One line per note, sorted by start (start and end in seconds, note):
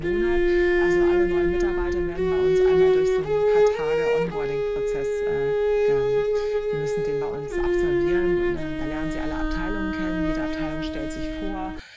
0.02 2.15 F4
2.15 3.22 F#4
3.24 3.74 G#4
3.74 4.28 A#4
4.30 7.50 G#4
7.50 8.56 F4
8.56 11.77 D#4